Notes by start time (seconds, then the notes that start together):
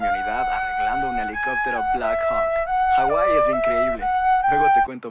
0.00 F#5
1.32 G#5
1.76 F#5
2.00 E5
2.66 F#5
3.09 D5
3.52 E5
3.99 F#5
4.42 G5